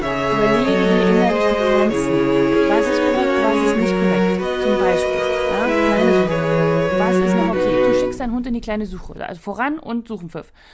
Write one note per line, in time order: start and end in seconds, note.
0.00 0.62 C#3
0.00 1.27 C#5
0.00 0.64 E5
0.07 0.64 G#4
0.64 1.28 F#3
0.64 1.26 A4
0.64 1.89 D#5
1.26 1.90 G#3
1.26 1.58 G#4
1.26 1.90 C5
1.58 1.89 F#4
1.89 2.52 C#3
1.89 2.84 E4
1.89 3.15 G#4
1.89 4.39 C#5
2.54 2.83 C#4
2.83 3.14 B3
2.83 3.15 D#4
3.15 3.46 A#3
3.15 3.75 C#4
3.15 3.46 F#4
3.46 3.77 G#3
3.46 3.77 G#4
3.75 4.40 F#3
3.75 5.62 F#4
3.75 4.38 A#4
4.38 5.02 B3
4.38 7.19 B4
4.38 5.67 D#5
5.02 5.64 A#3
5.64 5.95 G#3
5.64 5.96 E4
5.64 5.96 E5
5.96 6.27 F#3
5.96 6.26 F#4
5.96 6.27 D#5
6.26 6.89 E3
6.26 6.89 G#4
6.26 7.52 C#5
6.90 7.53 F#3
6.90 7.37 F#4
7.23 7.51 A#4
7.38 7.53 E4
7.51 8.18 B2
7.51 8.16 D#4
7.51 8.14 F#4
7.51 8.15 B4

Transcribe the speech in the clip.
Überlege dir innerlich die Grenzen. Was ist korrekt, was ist nicht korrekt? Zum Beispiel, ja, kleine Suche. Was ist noch okay? Du schickst deinen Hund in die kleine Suche, also voran und Suchenpfiff.